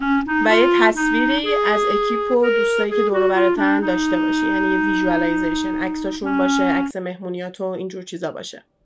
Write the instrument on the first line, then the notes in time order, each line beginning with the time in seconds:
clarinet
0.00 C#4
0.25 D#4
0.47 F4
0.93 D#4
1.43 G#4
2.40 A#4
2.88 G#4
3.11 F#4
3.34 F4
3.56 D4
3.80 D#4
6.21 C#4